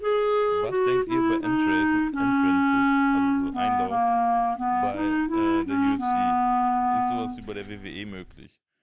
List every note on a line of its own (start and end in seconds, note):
0.00 0.68 G#4
0.68 1.03 F#4
1.06 1.40 E4
1.40 2.10 D#4
2.11 3.52 C#4
3.52 3.88 B3
3.88 4.57 A#3
4.57 4.92 B3
4.93 5.28 D#4
5.28 5.63 E4
5.65 5.97 C#4
5.97 7.38 B3